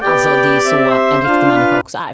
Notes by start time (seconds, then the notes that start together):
0.00 B3 G4 D5 G5
0.63 C4 E5
0.91 C5
1.22 D4 F4 F5
1.55 B4